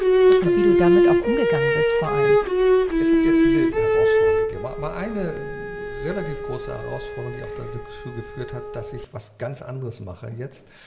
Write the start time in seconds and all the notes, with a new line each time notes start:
0.00 F#4
0.43 F4
1.23 A#4
2.04 G#4
2.46 F#4
2.90 E4
3.72 A4
4.53 G#4